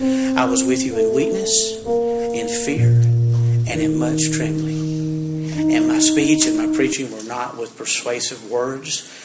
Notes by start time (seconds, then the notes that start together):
0.00 C4
0.91 A3
1.85 A#3
2.76 A#2
3.72 D#3
5.54 D#4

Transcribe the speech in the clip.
I was with you in weakness, in fear, and in much trembling. And my speech and my preaching were not with persuasive words